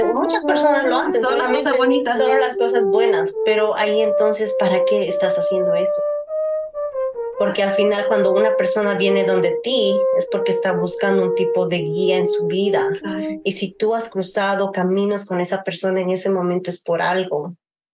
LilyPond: \new Staff \with { instrumentName = "horn" } { \time 4/4 \tempo 4 = 143 f'8 e'8 d'4 e'8 fis'8 gis'8 a'8 | b'4 a'4 g'2 | a'4 d''4. c''4. | d''2. dis''4 |
d''8 c''8 ais'8 c''8 d''4 c''4~ | c''4 ais'2 c''4~ | c''8 ais'4 a'8 ais'2 | gis'2 g'4 dis'4 | }